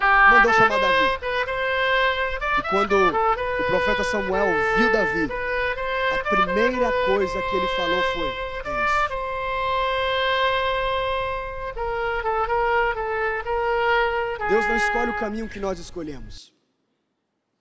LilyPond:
\new Staff \with { instrumentName = "oboe" } { \time 4/4 \tempo 4 = 125 g'4 a'8 c''4 b'8 c''4~ | c''4 d''8 e''8 d''8 a'8 b'4~ | b'4 a'2 b'4 | c''4 d''8 c''8 b'4 c''4~ |
c''2 d''4 c''4~ | c''1~ | c''8 ais'4 a'8 ais'4 a'4 | ais'2 gis'2 | }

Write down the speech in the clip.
mandou chamar Davi. E quando o profeta Samuel viu Davi, a primeira coisa que ele falou foi: É este. Deus não escolhe o caminho que nós escolhemos.